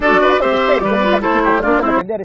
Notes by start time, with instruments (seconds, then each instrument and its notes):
0.00 bassoon D4, clarinet F#4, oboe A4, flute D5
0.21 oboe B4
0.40 bassoon C4, clarinet G4, oboe C5, flute E5
0.80 bassoon G3, oboe B4, flute D5
1.02 clarinet F4
1.20 bassoon A3, clarinet E4, oboe A4, flute C5
1.43 oboe G4
1.61 bassoon A#3, clarinet D4, oboe F4, flute D5
1.80 bassoon C4, oboe E4, clarinet E4, flute C5